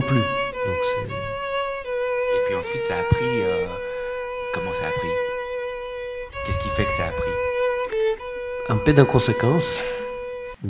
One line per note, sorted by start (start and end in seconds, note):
0.00 0.52 C#5
0.52 1.05 B4
1.08 1.84 C#5
1.84 2.62 B4
2.62 3.66 A#4
3.66 6.29 B4
6.32 7.10 C#5
7.10 7.89 B4
7.90 8.16 A4
8.18 10.55 B4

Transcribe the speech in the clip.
plus. Donc et puis ensuite, ça a pris. Euh, comment ça a pris? Qu'est-ce qui fait que ça a pris? Un peu d'inconséquence de